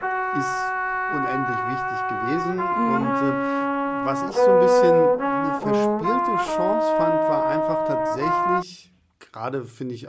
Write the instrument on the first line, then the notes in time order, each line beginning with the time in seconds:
trombone
0.01 F#4
2.58 F4
3.02 C#4
4.35 B3
5.18 C#4
5.62 G#3
6.03 F4
6.46 D#4
8.20 F4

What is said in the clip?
ist unendlich wichtig gewesen. Mhm. Und äh, was ich so ein bisschen eine verspielte Chance fand, war einfach tatsächlich, gerade finde ich